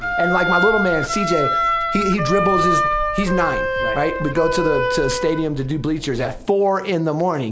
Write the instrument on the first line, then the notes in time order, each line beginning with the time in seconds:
oboe
0.00 F5
1.07 E5
2.17 D5
3.26 C5
4.34 B4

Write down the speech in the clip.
And like my little man CJ, he he dribbles his. He's nine, Right. right? We go to the to the stadium to do bleachers at four in the morning.